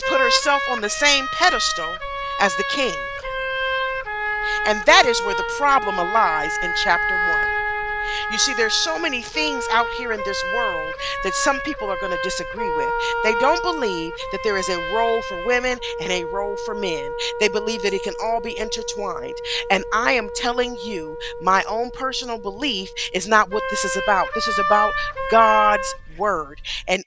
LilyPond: \new Staff \with { instrumentName = "oboe" } { \time 4/4 \tempo 4 = 74 c''8 cis''8 dis''4. cis''4. | c''4 gis'4 ais'4 gis'4~ | gis'2.~ gis'8 ais'8~ | ais'8 c''4 cis''4 c''4 ais'8~ |
ais'4. c''2 ais'8~ | ais'1~ | ais'1~ | ais'4 c''4 d''4 c''4 | }